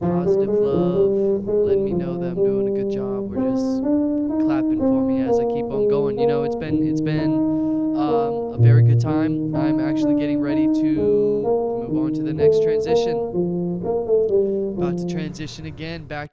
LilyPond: \new Staff \with { instrumentName = "tuba" } { \time 4/4 \tempo 4 = 126 f8 g8 gis8 f8 g4 gis8 g8 | f4 g2 c'4 | d'4 dis'4 c'4 ais4 | gis4 ais4 dis4 dis'4~ |
dis'4 ais4 ais,4 dis4 | dis'4 d'4 dis'4 gis4 | ais4 dis4 a4 ais4 | f4 ais8 a8 g4 f4 | }